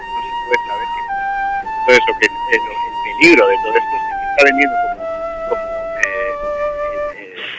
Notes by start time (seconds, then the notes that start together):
0.00 A#5
1.08 G5
1.64 A5
2.19 A#5
3.28 A5
4.11 G5
4.40 F5
4.96 E5
6.02 D5